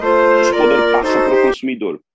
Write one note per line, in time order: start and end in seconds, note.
0.00 0.51 A3
0.00 1.04 F4
0.00 0.52 C5
0.52 1.01 A#3
0.52 1.03 A#4
0.52 1.01 D5
1.01 1.53 D#4
1.01 1.29 F#4
1.01 1.29 A4
1.01 1.53 C5
1.29 1.54 G4